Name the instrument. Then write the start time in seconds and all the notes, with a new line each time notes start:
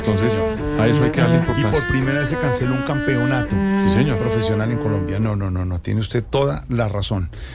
cello
0.00 A3
0.59 D3
1.15 E3
1.45 E4
1.73 F4
2.04 D4
2.31 B3
2.62 C#4
2.90 D4
3.49 G3
4.04 A3
4.63 D3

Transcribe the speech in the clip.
sí, Entonces, señor. a eso Y- hay que darle importancia. Y por primera vez se canceló un campeonato profesional en Colombia. No, no, no, no. Tiene usted toda la razón.